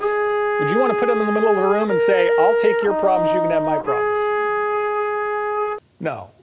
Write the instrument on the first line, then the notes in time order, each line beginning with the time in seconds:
trombone
0.00 G#4
1.88 A#4
2.87 D#4
3.86 G#4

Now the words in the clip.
Would you want to put them in the middle of the room and say, I'll take your problems, you can have my problems? No.